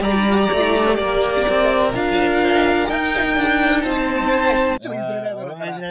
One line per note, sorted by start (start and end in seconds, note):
0.00 0.48 G3
0.00 1.93 G4
0.00 0.97 D5
0.00 0.94 A#5
0.52 0.98 A3
0.94 1.45 A#3
0.94 3.83 A#4
0.94 1.89 D5
1.48 1.93 C4
1.93 2.89 D4
1.93 2.89 F4
1.93 2.88 F5
2.88 4.78 D#4
2.88 3.36 D#4
2.88 3.81 G5
3.36 3.83 D4
3.81 4.78 C4
3.81 4.78 C5
3.81 4.76 A5